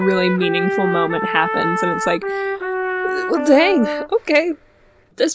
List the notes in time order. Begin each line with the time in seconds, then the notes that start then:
0.00 B4
0.40 G4
1.09 A4
2.22 G4
2.60 F#4
3.35 D4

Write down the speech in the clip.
really meaningful moment happens and it's like well dang, okay. This